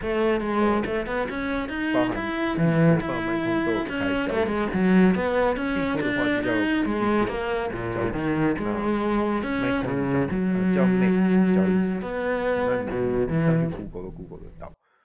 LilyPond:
\new Staff \with { instrumentName = "cello" } { \time 4/4 \tempo 4 = 140 a4 gis4 a8 b8 cis'4 | dis'4 e'4 e4 e'4~ | e'4 cis'4 a8 gis8 fis4 | b4 cis'4 d'4 dis'4 |
gis4 ais4 ais,4 dis4 | gis2 cis'4 cis4 | fis1 | b2 b,4 e4 | }